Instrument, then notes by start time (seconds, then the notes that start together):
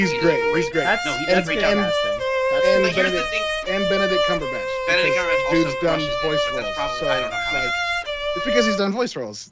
violin
0.00 A#4
0.72 F5
1.46 D5
2.19 C5
2.91 D#5
3.66 D5
4.40 C5
5.87 D5
6.61 D#5
7.30 F5
8.05 D5